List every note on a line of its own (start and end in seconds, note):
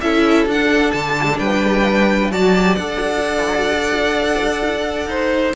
0.00 0.45 C#4
0.00 0.48 E4
0.00 1.39 A4
0.00 0.46 E5
0.45 0.92 D4
0.45 2.31 D4
0.45 0.91 F#5
0.91 1.38 D3
0.91 1.37 A5
1.38 2.30 G3
1.38 2.31 B4
1.38 2.31 G5
2.30 2.76 F#3
2.30 2.54 F#4
2.30 5.08 D5
2.30 2.75 A5
2.55 2.78 G4
2.75 5.06 D4
2.75 5.54 A4
2.75 5.52 F#5
5.06 5.52 D#4
5.06 5.54 C5